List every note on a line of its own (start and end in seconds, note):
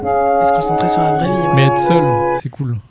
0.00 0.60 C#4
0.00 1.22 C#4
0.00 1.20 G#4
0.00 0.62 F5
0.60 1.20 D#4
0.60 1.23 F#5
1.21 2.40 C#3
1.21 2.40 F4
1.21 1.80 C#5
1.21 2.40 G#5
1.82 2.40 B4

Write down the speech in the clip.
Et se concentrer sur la vraie vie. Ouais. Mais être seul, c'est cool.